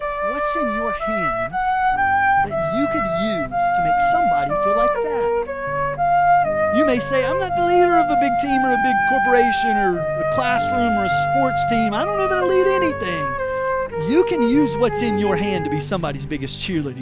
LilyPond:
\new Staff \with { instrumentName = "flute" } { \time 4/4 \tempo 4 = 121 d''2 e''4 fis''4 | g''4 e''2 f''4~ | f''4 d''4 ais'4 cis''4 | f''4 dis''4 cis''8 c''8 f''4~ |
f''4 g''2. | dis''4 f''2. | dis''4 c''4 cis''4 c''4 | ais'2 gis'2 | }